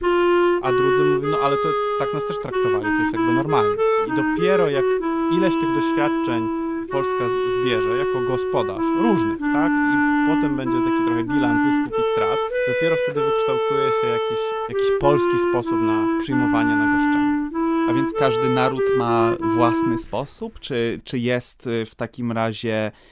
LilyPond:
\new Staff \with { instrumentName = "clarinet" } { \time 4/4 \tempo 4 = 96 f'4 fis'4 gis'2 | fis'8 dis'8 e'8 gis'8 a'8 dis'8 gis'8 fis'8 | e'2. fis'4~ | fis'2 e'4 d'4~ |
d'4 e'4 d'4 a'4 | b'4 a'2~ a'8 g'8 | f'4 e'4 d'2 | e'4 a'4 g'8 f'8 e'4 | }